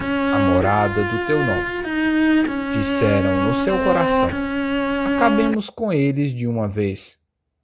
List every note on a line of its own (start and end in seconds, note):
0.00 0.61 C#4
0.64 1.84 F4
1.84 2.45 D#4
2.47 3.68 C#4
3.68 4.29 C4
4.31 5.53 C#4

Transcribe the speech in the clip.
a morada do teu nome. Disseram no seu coração: Acabemos com eles de uma vez